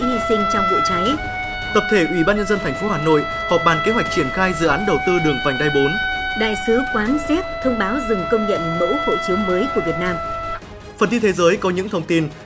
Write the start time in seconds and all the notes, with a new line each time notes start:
0.00 E5
1.16 F#5
2.35 E5
4.69 F#5
7.06 E5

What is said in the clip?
hy sinh trong vụ cháy. Tập thể Ủy ban nhân dân thành phố Hà Nội họp bàn kế hoạch triển khai dự án đầu tư đường vành đai 4. Đại sứ quán Séc thông báo dừng công nhận mẫu hộ chiếu mới của Việt Nam. Phần tin thế giới có những thông tin